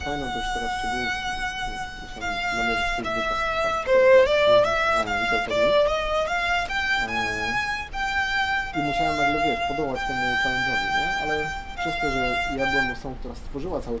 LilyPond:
\new Staff \with { instrumentName = "violin" } { \time 4/4 \tempo 4 = 148 fis''1~ | fis''4. f''2 e''8~ | e''4. c''4 d''4 e''8~ | e''8 f''4 d''4 dis''4 f''8~ |
f''8 g''4 gis''2 g''8~ | g''4. f''2~ f''8~ | f''8 g''2.~ g''8~ | g''4 f''2 g''4 | }